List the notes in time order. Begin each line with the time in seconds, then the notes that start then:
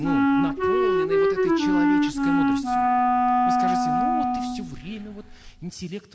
0.00 C#4
0.56 F#4
1.08 G4
1.34 F#4
1.46 E4
1.58 D4
2.12 C#4
2.62 B3